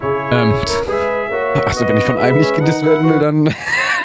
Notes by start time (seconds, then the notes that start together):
0.00 C#3 E4 G#4 C#5
0.40 C#4
0.66 A#4
0.84 G#3 G#4 B4
0.91 E5
1.29 A#3 F#4 C#5
1.73 B3 B4 D#5
2.17 G#3 B3 E5
2.39 C#4
2.60 D#3 D#4 F#5
2.82 E4 A#4
3.02 E3 F#4 B4